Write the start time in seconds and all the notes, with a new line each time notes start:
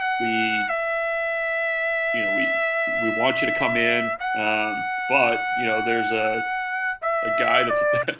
0.00 F#5
0.68 E5
4.19 F#5
7.01 E5
7.68 D5